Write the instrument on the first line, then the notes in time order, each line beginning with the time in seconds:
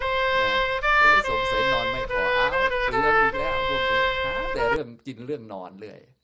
oboe
0.00 C5
0.82 D5
1.23 C5
2.09 B4
2.51 C5
2.70 B4
2.92 A4
3.32 C5
4.57 A#4